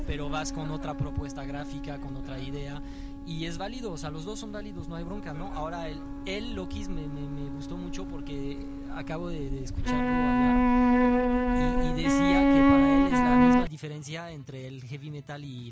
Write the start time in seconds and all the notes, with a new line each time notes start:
0.00 C#4
9.85 B3
12.03 C#4
13.10 B3